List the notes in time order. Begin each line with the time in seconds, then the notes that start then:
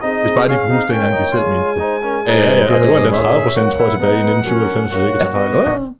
0.00 C4 D#4 G#4 D#5
0.47 C#4 F5
0.68 C4 D#4
0.88 A#3 C#4 C#5 G5
1.11 D#4
1.31 G#3 F4 G#5
1.79 D#4 C5
2.02 C#4 A#4
2.25 D#4 C5
2.65 G#4 D#5
3.08 C#4 C#5 E5
3.55 A#3 F#4 F#5
3.77 E4
3.98 B3 D#4 B4
4.43 F#3 C#4 A#4
4.90 A#3 F#4 C#5
5.33 B3 B4 D#5
5.59 D#5